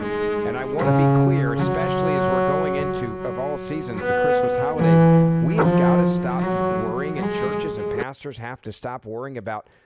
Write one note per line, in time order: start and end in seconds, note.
0.00 0.80 G#3
0.82 1.59 C#3
1.59 3.99 F#3
4.00 4.79 B3
4.79 5.59 E3
5.62 6.42 F3
6.42 7.21 F#3
7.21 8.01 G#3